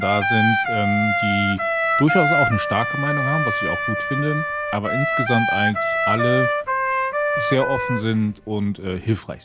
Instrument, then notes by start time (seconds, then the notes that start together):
trumpet
0.00 F5
0.21 G5
0.65 F5
1.58 E5
2.07 F5
2.50 D5
4.83 E5
5.26 G5
5.74 E5
6.17 D5
6.66 C5
7.12 D5
7.58 B4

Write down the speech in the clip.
da sind, ähm, die durchaus auch eine starke Meinung haben, was ich auch gut finde, aber insgesamt eigentlich alle sehr offen sind und äh, hilfreich